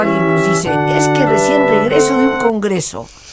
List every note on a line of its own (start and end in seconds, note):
0.00 0.63 E3
0.00 0.64 C#4
0.00 0.64 G4
0.00 0.62 E5
0.65 1.26 D3
0.65 1.89 D4
0.65 1.24 F#4
0.65 1.26 F#5
1.24 1.89 G3
1.24 1.87 B4
1.24 1.89 E5
1.89 2.50 A3
1.89 2.50 C4
1.89 2.50 A4
1.89 2.50 F#5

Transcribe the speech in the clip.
alguien nos dice, es que recién regreso de un congreso.